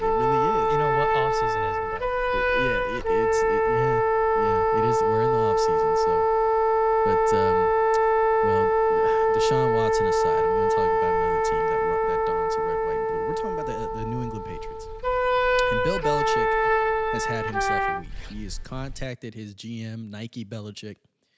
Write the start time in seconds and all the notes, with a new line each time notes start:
0.00 A4
2.00 B4
3.04 A4
15.02 B4
16.02 A4
17.52 G4